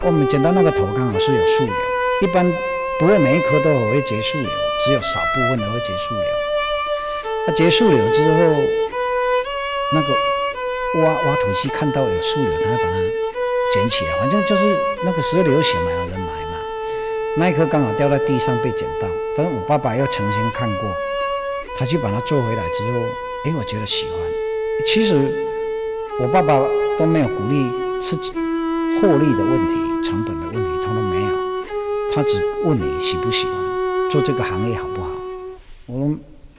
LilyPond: \new Staff \with { instrumentName = "violin" } { \time 4/4 \tempo 4 = 54 g'4 a'8 b'8 c''2 | d''8 e''8 d''4. a'4. | b'8 cis''4 b'4 a'4. | b'8 cis''4 b'4 a'4.~ |
a'2 b'8 cis''4 b'8~ | b'4. a'2 gis'8~ | gis'8 fis'4 e'2 fis'8~ | fis'8 gis'4 fis'2~ fis'8 | }